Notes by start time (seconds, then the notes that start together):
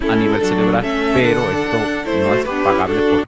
0.00 A3 C#4 E4 A4
0.21 G#3
0.40 F#3 D4 F#4
0.79 A3 C#4 A4 E5
1.21 D3 D4 F#5
1.66 D4
2.05 A3 E4 C5
2.24 F#4
2.43 B3 D4 G4 B4
2.64 C#4 E4
2.86 D4 F#4 A4